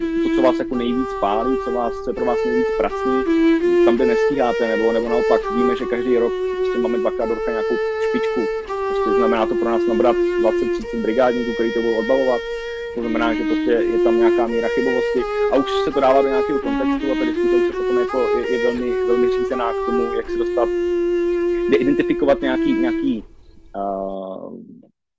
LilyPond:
\new Staff \with { instrumentName = "viola" } { \time 4/4 \tempo 4 = 83 e'4 g'2 a'4 | g'8 e'8 f'8 a'8 ais'4 a'8 g'8 | fis'2 a'2 | g'4 f'2 ais'4~ |
ais'2 dis'4 f'4 | ais'4 gis'8 g'8 gis'4 cis'8 dis'8 | f'8 fis'8 gis'8 ais'8 fis'4 g'4 | f'2. e'4 | }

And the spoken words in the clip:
to, co vás jako nejvíc pálí, co, vás, co je pro vás nejvíc pracní, tam, kde nestíháte, nebo, nebo naopak víme, že každý rok prostě máme dvakrát do roka nějakou špičku. Prostě znamená to pro nás nabrat 20-30 brigádníků, který to budou odbavovat. To znamená, že prostě je tam nějaká míra chybovosti a už se to dává do nějakého kontextu a ta diskuse už se potom jako je, je velmi, velmi řízená k tomu, jak se dostat, kde identifikovat nějaký, nějaký uh,